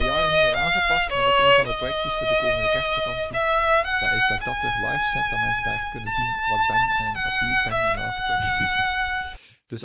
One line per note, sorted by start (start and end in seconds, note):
0.00 0.54 D#5
0.54 1.09 F5
1.09 1.64 C#5
1.65 3.30 D#5
3.33 3.84 E5
3.84 4.39 F#5
4.41 6.05 G#5
6.05 7.14 A5
7.14 7.69 F#5
7.70 7.96 E5
7.96 9.34 F#5